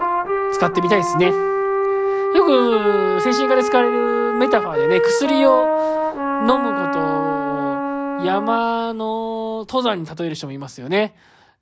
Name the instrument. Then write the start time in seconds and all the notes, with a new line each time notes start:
trombone
0.00 F4
0.25 G4
0.74 F4
1.23 G4
2.71 G#4
4.72 A#4
5.22 D#4
6.14 C#4